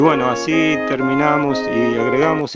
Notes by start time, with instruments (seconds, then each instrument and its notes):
0.00 tuba A#3, trombone C#4, horn F#4, trumpet C#5
0.26 horn F4
0.49 tuba C4, horn D#4, trombone G#4, trumpet D#5
0.97 horn C#4, tuba C#4, trombone F4, trumpet F5
1.46 tuba C4, trombone D#4, horn G#4, trumpet D#5
1.95 tuba C#4, trombone F4, trumpet F5
2.18 tuba C4, trumpet D#5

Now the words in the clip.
bueno, así terminamos y agregamos